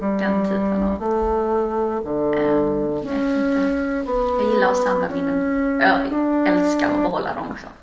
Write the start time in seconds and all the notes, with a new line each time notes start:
0.00 G3
0.98 A3
2.04 D3
3.03 C#4
4.04 B3
5.08 C#4
6.09 D4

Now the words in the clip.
Den typen av, um, jag vet inte. Jag gillar att samla minnen. Jag älskar att behålla dem också.